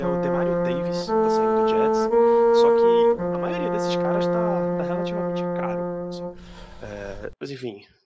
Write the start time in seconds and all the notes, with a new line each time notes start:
0.00 F3
1.06 A3
2.09 A#3
3.17 F3